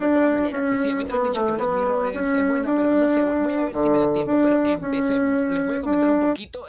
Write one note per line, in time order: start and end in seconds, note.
0.00 0.51 D4
0.51 1.04 C#4
1.10 1.33 B3
1.33 1.58 A3
1.58 2.11 B3
2.14 2.65 C#4
2.65 3.71 D4
3.72 4.25 D3
4.25 4.78 D4
4.81 5.84 C#4
5.84 6.36 D4